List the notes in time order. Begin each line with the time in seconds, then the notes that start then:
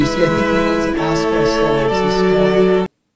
0.00 G#3 E4 B4 E5
0.96 A3 A4 C#5
1.87 F#3 F#4 D5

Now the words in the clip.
you see, I think we need to ask ourselves this morning